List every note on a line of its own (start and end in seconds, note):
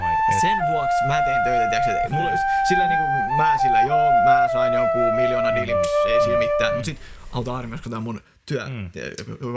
0.00 0.59 A5
0.59 2.08 F5
2.10 3.28 G5
3.28 3.58 A5
3.58 3.87 G5
3.88 4.47 F5
4.47 5.66 E5
5.67 6.85 D5